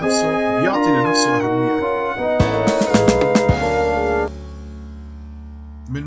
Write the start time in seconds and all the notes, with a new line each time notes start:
0.00 C4 G#4 D#5 G#5
0.71 D4 F4 A#4 A#5
1.05 G#5
1.40 D#4 F#4 F#5
1.79 C#4 F4
2.17 B3 D#4 D#5
2.52 A#3 C#5
2.85 G#3 B4 F5
3.58 A#3 D4 A#4
3.93 G#4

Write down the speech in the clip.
نفسه وبيعطي لنفسه أهمية أكبر. من